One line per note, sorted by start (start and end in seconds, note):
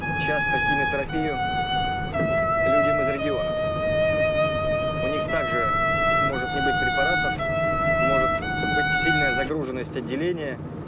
0.00 1.05 G#5
1.09 2.12 F#5
2.12 3.17 E5
3.17 5.28 D#5
5.28 6.32 E5
6.32 7.37 F#5
7.38 8.41 E5
8.41 9.46 F#5